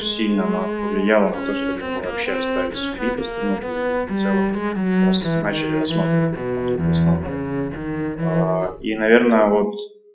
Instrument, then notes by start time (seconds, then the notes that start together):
cello
0.00 G#3
1.33 C#4
1.80 C4
2.04 A#3
2.25 C4
2.74 C#4
2.97 B3
3.18 A#3
3.62 B3
4.09 G3
4.54 G#3
4.75 F#3
5.23 E3
5.45 D#3
5.89 E3
6.36 B2
6.78 E2
7.25 C#3
7.75 D#3
8.17 E3